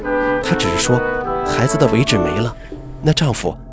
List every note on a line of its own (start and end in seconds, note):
0.00 0.40 B3
0.00 0.41 D4
0.00 0.44 G4
0.00 0.42 B4
0.40 0.81 C4
0.40 0.62 D#4
0.40 0.62 F#4
0.40 0.82 A4
0.62 0.82 E4
0.62 0.83 E4
0.82 1.24 D#3
0.82 1.64 B3
0.82 1.24 F#4
0.82 1.23 B4
1.23 1.43 E3
1.23 2.05 E4
1.23 1.63 G4
1.43 1.63 D3
1.64 2.05 C#3
1.64 2.47 A3
1.64 2.05 A4
2.05 2.46 D3
2.05 2.46 D4
2.05 2.47 F#4